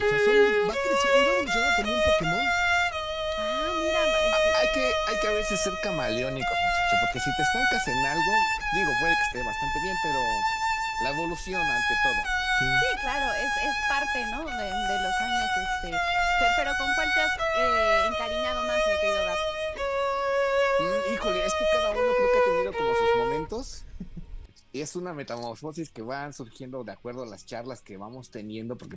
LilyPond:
\new Staff \with { instrumentName = "violin" } { \time 4/4 \tempo 4 = 82 gis'4 cis''4 f''8 dis''8 f''4 | dis''1~ | dis''8. f''4 fis''4 a''4 gis''16~ | gis''8. a''2. gis''16~ |
gis''8. fis''4 gis''2 fis''16~ | fis''4.~ fis''16 f''4 fis''4 e''16~ | e''8. dis''2~ dis''16 cis''4~ | cis''4 dis''4 b'4 ais'4 | }